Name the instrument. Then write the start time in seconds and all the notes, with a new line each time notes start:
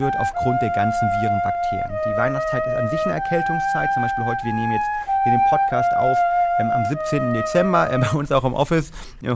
flute
0.00 G5
0.33 F5
1.88 D#5
3.15 G5
4.41 G#5
5.06 G5
5.69 F5
6.92 D#5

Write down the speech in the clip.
wird aufgrund der ganzen Viren, Bakterien. Die Weihnachtszeit ist an sich eine Erkältungszeit. Zum Beispiel heute, wir nehmen jetzt hier den Podcast auf ähm, am 17. Dezember, äh, bei uns auch im Office, äh,